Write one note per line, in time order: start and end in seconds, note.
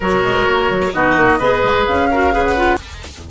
0.00 0.23 F#3
0.00 0.93 F#4
0.00 0.92 A#4
0.00 0.92 C#5
0.23 0.47 G#3
0.47 0.70 A#3
0.70 0.93 F#3
0.92 1.16 B3
0.92 1.39 D#4
0.92 1.39 F#4
0.92 1.85 D#5
1.16 1.39 A#3
1.39 1.62 B3
1.39 2.10 G#4
1.39 2.08 B4
1.63 1.86 G#3
1.86 2.34 C#4
1.86 2.44 F5
2.10 2.32 F#4
2.10 2.33 A#4
2.32 2.77 C#3
2.32 2.55 G#4
2.32 2.77 B4
2.44 2.77 F#5
2.56 2.77 F4